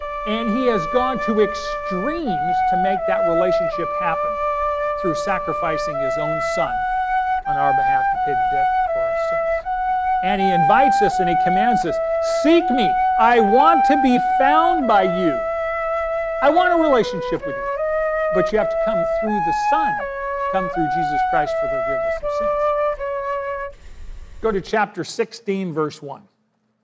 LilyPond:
\new Staff \with { instrumentName = "flute" } { \time 4/4 \tempo 4 = 81 d''2. fis''4 | e''4 d''2. | e''4 fis''4 g''4 fis''4 | e''4 fis''4 g''4 fis''4 |
e''4 fis''4 g''4 fis''4 | e''2. b'8 cis''8 | dis''4 e''4 gis''4 cis''4 | fis''4 e''4 d''4 cis''4 | }